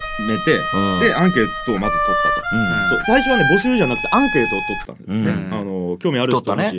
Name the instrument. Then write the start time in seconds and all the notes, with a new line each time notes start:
oboe
0.00 D#5
1.82 D5
2.42 F5
3.03 G5
3.63 G#5